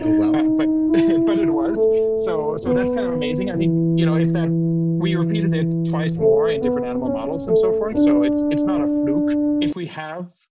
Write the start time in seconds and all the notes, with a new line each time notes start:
0.00 D#4
0.88 E4
1.74 A3
2.65 B3
3.52 E3
6.19 A3
6.61 B3
7.03 C#4
7.47 A3
7.94 D4